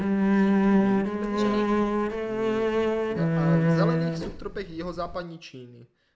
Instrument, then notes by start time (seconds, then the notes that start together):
cello
0.00 G3
1.05 G#3
2.10 A3
3.15 E3